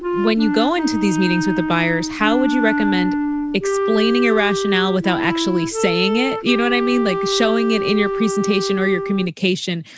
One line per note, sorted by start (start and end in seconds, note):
0.00 0.34 F4
0.34 0.70 D4
0.75 2.17 D#4
2.17 3.59 D4
3.59 5.00 G4
5.00 5.71 E4
5.71 6.42 A4
6.44 9.29 G4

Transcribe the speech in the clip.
When you go into these meetings with the buyers, how would you recommend explaining your rationale without actually saying it. You know what I mean? Like showing it in your presentation or your communication.